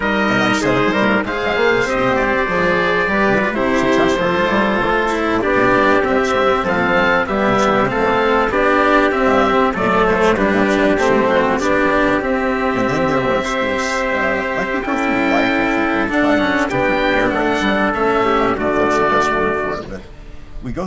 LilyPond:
<<
  \new Staff \with { instrumentName = "oboe" } { \time 4/4 \tempo 4 = 97 dis''4 c''4 f''4 dis''8 d''8~ | d''4.~ d''16 c''2~ c''16~ | c''8. d''4 e''4 f''4 e''16~ | e''8. f''4 d''4 e''4 d''16~ |
d''16 c''8 b'4 c''4 d''4 e''16~ | e''1 | g''2 fis''4 g''4 | fis''4 e''4 d''2 | }
  \new Staff \with { instrumentName = "trumpet" } { \time 4/4 ais'4 gis'8 ais'8 c''2~ | c''4 b'8. g'4 a'4~ a'16~ | a'8. g'2 a'4 g'16~ | g'8. a'4 g'2 a'16~ |
a'8. g'4. fis'8 g'4~ g'16~ | g'4.~ g'16 c''2~ c''16 | a'2. g'4 | a'4. g'8 fis'2 | }
  \new Staff \with { instrumentName = "cello" } { \time 4/4 dis'2 gis'4 g'4 | gis'4 g'8 f'16 e'4 f'4~ f'16~ | f'16 e'8 d'4 c'2 b16~ | b8. c'4 d'4 c'4 a16~ |
a8. d'4 c'4 d'4 c'16~ | c'4.~ c'16 g'2~ g'16 | e'2 d'8 cis'8 d'4~ | d'4 cis'4 a2 | }
  \new Staff \with { instrumentName = "bassoon" } { \time 4/4 g4 gis8 g8 gis8 ais8 c'4 | f4 g8. c4 f8 g8 a16~ | a8. b4 c'4 f4 g16~ | g8. a4 b4 c'4 fis16~ |
fis8. g4 a4 b4 c'16~ | c'1 | cis'2 d'4 b4 | a8 g8 a4 d2 | }
>>